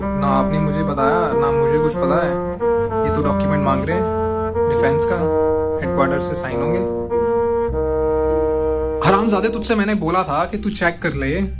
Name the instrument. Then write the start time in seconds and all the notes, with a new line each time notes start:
bassoon
0.00 G3
0.96 A3
1.30 A#3
1.92 F3
2.59 A#3
2.88 A3
3.21 G3
3.88 A3
4.53 A#3
5.17 D#3
5.81 F3
6.48 A#2
7.08 A#3
7.70 D#3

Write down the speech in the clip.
ना आपने मुझे बताया ना मुझे कुछ पता है। ये तो डॉक्यूमेंट मांग रहे हैं डिफेंस का हेडक्वार्टर से साइन होंगे। हराम ज़्यादा तुझसे मैंने बोला था कि तू चेक कर ले